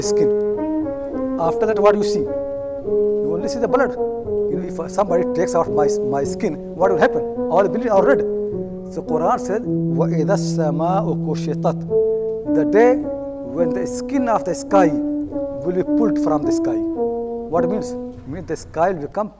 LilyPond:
\new Staff \with { instrumentName = "tuba" } { \time 4/4 \tempo 4 = 106 gis4 dis'8 cis'8 c'8 ais8 gis4 | cis'4 gis4 cis'8 b8 ais8 gis8 | fis4 b4 gis4 fis4 | ais4 b4 gis4 fis4 |
b4 e2.~ | e4 a4 d'4 cis'4 | b4 cis'4 d'4 cis'4 | d'4 e'4 ais4 b4 | }